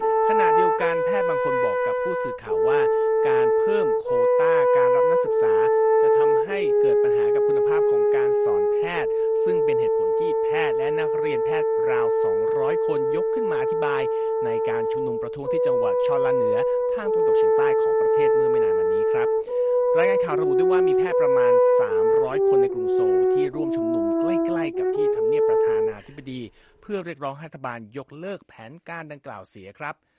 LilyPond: \new Staff \with { instrumentName = "horn" } { \time 4/4 \tempo 4 = 74 a'4 b'2 a'4~ | a'4 b'4. a'4. | gis'2. a'4~ | a'1~ |
a'2. b'4~ | b'4 a'2. | b'4 fis'4 b'4 a'8 g'8 | fis'4 e'4. fis'16 gis'16 a'4 | }